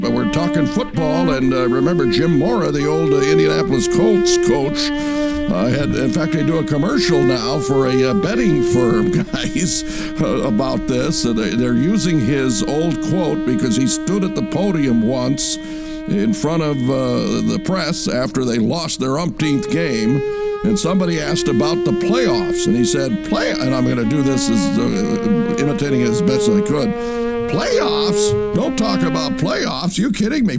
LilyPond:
\new Staff \with { instrumentName = "viola" } { \time 4/4 \tempo 4 = 65 d'4 c'8 f'4. g'4 | f'4 d'4 dis'4. f'8 | g'4 f'4 dis'2~ | dis'1~ |
dis'1~ | dis'4 gis'2 f'4~ | f'4 dis'4 cis'4 ais4 | gis4 ais4 gis4 c'4 | }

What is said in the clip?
But we're talking football, and uh, remember Jim Mora, the old uh, Indianapolis Colts coach. Uh, in fact, they do a commercial now for a uh, betting firm, guys, uh, about this. they're using his old quote because he stood at the podium once in front of uh, the press after they lost their umpteenth game. And somebody asked about the playoffs, and he said, "Play." And I'm going to do this as uh, imitating it as best as I could. Playoffs? Don't talk about playoffs. You kidding me?